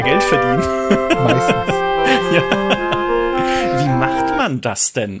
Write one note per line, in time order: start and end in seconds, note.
0.00 0.55 B3
0.00 1.11 G4
0.00 0.55 D5
0.00 0.28 G5
0.30 0.56 F5
0.55 1.11 C4
0.55 4.13 C5
0.55 1.09 E5
1.09 1.94 F3
1.09 1.66 A4
1.09 1.64 F5
1.67 2.76 G4
1.67 2.22 G5
1.94 2.19 E3
2.19 2.47 F3
2.19 3.33 G#5
2.49 2.76 G3
2.76 3.04 G#3
2.76 3.86 F4
3.07 3.31 A#3
3.31 3.85 C4
3.31 3.60 G5
3.60 3.85 F5
3.85 4.40 C3
3.85 4.41 E4
3.85 4.40 G5
4.14 4.41 A#4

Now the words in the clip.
mehr Geld verdienen. Meistens. ja. Wie macht man das denn?